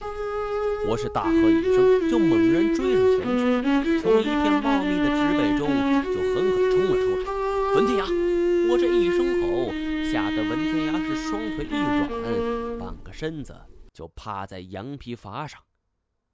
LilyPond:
\new Staff \with { instrumentName = "viola" } { \time 4/4 \tempo 4 = 149 gis'2. e'4 | fis'4 e'2 fis'4 | b4 cis'8 e'8 a8 d'4 cis'8 | d'2 cis'4 fis'4~ |
fis'2 g'2 | f'1 | dis'1~ | dis'4 d'4 ais2 | }